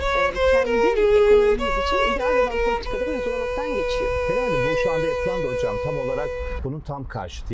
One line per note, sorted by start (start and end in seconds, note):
0.00 0.31 C#5
0.34 0.64 C5
0.64 0.95 A#4
0.95 1.58 G#4
1.58 2.18 C#5
2.18 2.50 B4
2.50 2.81 A#4
2.84 6.59 B4